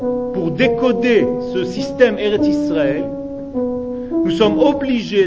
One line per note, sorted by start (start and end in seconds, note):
0.00 0.59 B3
0.61 1.18 A#3
1.18 1.76 B3
1.76 2.35 C#4
2.37 2.95 D4
2.95 3.53 C#4
3.53 4.11 B3
4.11 4.40 E4
4.43 4.68 D#4
4.68 4.98 C#4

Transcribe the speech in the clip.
pour décoder ce système Eretz Israël? Nous sommes obligés